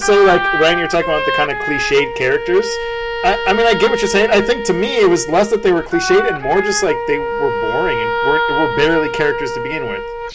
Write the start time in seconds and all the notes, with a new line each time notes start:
0.00 G4
1.00 C5
1.48 G#4
1.94 A#4
5.90 F#4
6.40 G#4
6.86 A#4